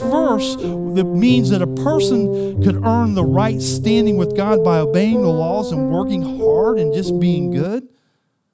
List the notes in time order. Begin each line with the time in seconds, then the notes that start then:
0.00 C4
0.62 F3
1.29 C3
1.90 G3
2.54 G2
3.19 C3
3.83 G#3
4.46 A3
5.11 B3
5.74 C4
6.39 A3
7.04 F3